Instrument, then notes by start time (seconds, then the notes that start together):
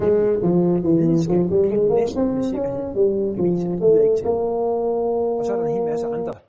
tuba
0.00 G#3
0.42 F3
0.83 E3
1.28 F3
1.50 G3
1.70 G#3
1.89 A#3
2.15 C4
2.54 C#4
2.94 G3
3.38 F3
3.80 A3
4.24 A#3